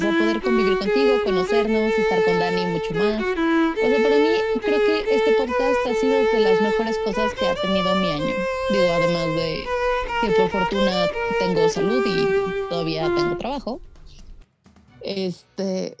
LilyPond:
\new Staff \with { instrumentName = "violin" } { \time 4/4 \tempo 4 = 143 e'4 fis'4 gis'4 fis'8 gis'8 | a'2. gis'8 fis'8 | e'4 a'2 gis'4 | a'4 b'4 a'2~ |
a'4 b'8 c''8 d''4. c''8~ | c''2. b'4 | ais'8 a'8 ais'8 c''8 d''8 ais'4 a'8 | g'2. f'4 | }